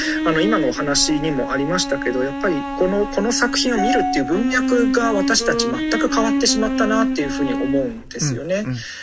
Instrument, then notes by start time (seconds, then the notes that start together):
viola
0.00 D#4
0.75 C#4
4.32 C4
4.99 C#4
5.39 A#3
5.73 D#4
6.08 C#4
6.46 C4
7.18 C#4